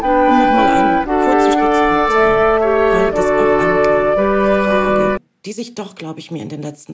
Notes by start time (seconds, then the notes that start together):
0.00 B3 D4 B4 G5
0.50 C#4 E4
1.05 D4 F#4 A4 F#5
1.29 G4
1.57 A4 D5
2.07 A3 E5
2.60 G4 C#5
3.10 D3 F#4 A4 D5
4.15 G3 G4 B4
4.66 F#4